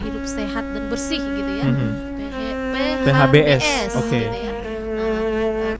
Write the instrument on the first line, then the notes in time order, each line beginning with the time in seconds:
cello
0.02 C#4
2.31 C4
3.49 A#3
4.63 A3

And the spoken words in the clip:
hidup sehat dan bersih gitu ya, Mhm. PH, PHBS, PHBS, oke. gitu ya. Nah, eh,